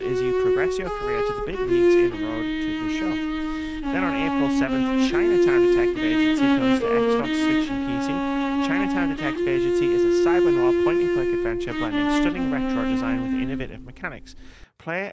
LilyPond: \new Staff \with { instrumentName = "viola" } { \time 4/4 \tempo 4 = 141 fis'2 gis'4. fis'8 | f'4 dis'2.~ | dis'4 cis'2 c'4 | f'2 dis'4 cis'8 c'8 |
ais4 dis'4 cis'2~ | cis'4. dis'8 f'2~ | f'2.~ f'8 dis'8 | d'4 c'2. | }